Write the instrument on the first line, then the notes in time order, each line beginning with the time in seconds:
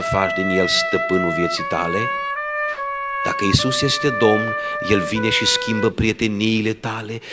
trumpet
0.00 E5
1.57 C#5
2.35 D5
2.76 C#5
3.57 D5
5.14 B4